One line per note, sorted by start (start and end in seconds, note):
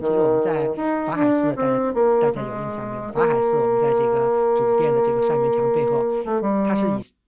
0.00 0.76 D#3
0.76 1.15 D#4
1.15 1.54 D4
1.55 1.93 C4
1.93 2.32 A#3
2.35 3.13 G#3
3.14 6.24 A#3
6.24 6.41 A3
6.41 6.99 G3